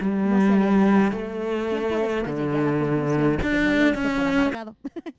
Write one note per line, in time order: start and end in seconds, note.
0.00 1.12 G3
1.12 2.25 A3
2.25 3.38 D3
3.42 3.94 D4
3.94 4.51 C#4